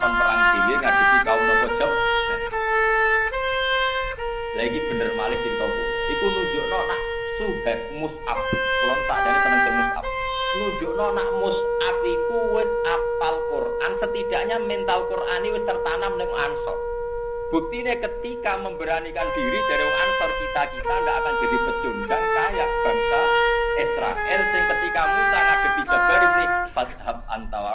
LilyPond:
\new Staff \with { instrumentName = "oboe" } { \time 4/4 \tempo 4 = 72 f'4 g'8 a'8 ais'4 a'4 | c''4 ais'2.~ | ais'2 c''4 g'4 | c''4 ais'2.~ |
ais'1~ | ais'2. c''4~ | c''4 ais'4. a'8 ais'4~ | ais'4 gis'4 g'4 f'4 | }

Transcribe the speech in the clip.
kon perang dewi ngadepi kaum nopo Jab. Lagi bener malih cerita kula. Iku nunjukno nak suhab mus'ab. Kula sakjane seneng sing mus'ab. Nunjukno nak mus'ab iku wis apal Quran, setidaknya mental Quran wis tertanam ning ansor. Buktinya ketika memberanikan diri dari wong Ansor kita kita ndak akan jadi pecundang kayak bangsa Israel sing ketika Musa ngadepi Jabar ini fathab anta